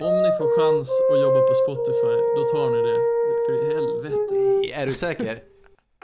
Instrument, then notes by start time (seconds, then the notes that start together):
horn
0.00 D#5
0.40 A#4
0.87 C5
1.75 A#4
4.07 G#4
4.27 G4